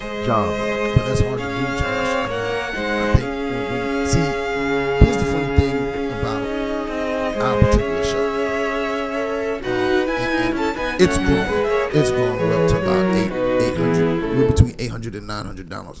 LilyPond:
<<
  \new Staff \with { instrumentName = "violin" } { \time 4/4 \tempo 4 = 131 dis''2. f''4~ | f''4 fis''2 f''4~ | f''1~ | f''2 dis''2~ |
dis''4 e''2.~ | e''4 fis''4 gis''4 a''8 gis''8 | fis''4. e''8 dis''4 cis''4~ | cis''4 b'4 gis'4 a'4 | }
  \new Staff \with { instrumentName = "violin" } { \time 4/4 c''2. cis''4~ | cis''2 c''4 gis'4~ | gis'1~ | gis'1 |
c''4 cis''2.~ | cis''4 b'2 a'8 b'8 | cis''8 a'8 b'8 cis''8 dis''8 b'4. | ais'4 fis'4 e'2 | }
  \new Staff \with { instrumentName = "viola" } { \time 4/4 gis'1~ | gis'4 ais'4 dis'4 cis'4~ | cis'1~ | cis'2 dis'2 |
gis'1 | a'4 fis'4 e'4. dis'8 | cis'4 gis'4 fis'4 gis'4 | fis'8 e'8 dis'4 b4 a4 | }
  \new Staff \with { instrumentName = "cello" } { \time 4/4 gis2. cis'4 | c'4 ais4 gis4 cis'4~ | cis'2 cis2~ | cis4 cis'2 c'4 |
gis4 cis'2.~ | cis'4 dis'4 e'8 dis'8 cis'8 b8 | a8 fis8 gis8 ais8 b4 e4 | fis4 b,4 e4 cis4 | }
>>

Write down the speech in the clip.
job of. But that's hard to do, Josh. I mean, I think when, when see, here's the funny thing about our particular show. Um, and, and it's growing. It's growing. We're up to about eight eight hundred. We're between eight hundred and nine hundred downloads.